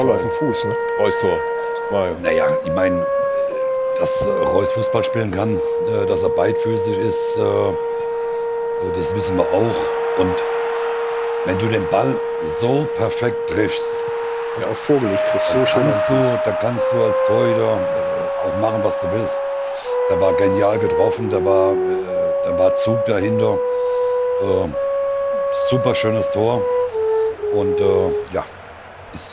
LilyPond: \new Staff \with { instrumentName = "horn" } { \time 4/4 \tempo 4 = 68 ais'2~ ais'8 c''8 cis''4 | c''2 ais'2~ | ais'1~ | ais'1~ |
ais'4 dis''2 c''4 | cis''2~ cis''8 b'4 ais'8 | fis'4 cis''4~ cis''16 b'4.~ b'16 | cis''2 b'8 a'8 gis'4 | }